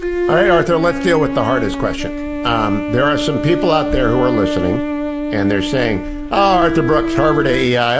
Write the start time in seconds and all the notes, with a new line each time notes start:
0.00 F4
0.67 C#4
1.98 D4
6.34 E4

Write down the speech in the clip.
All right, Arthur, let's deal with the hardest question. Um, there are some people out there who are listening, and they're saying, Oh, Arthur Brooks, Harvard AEI.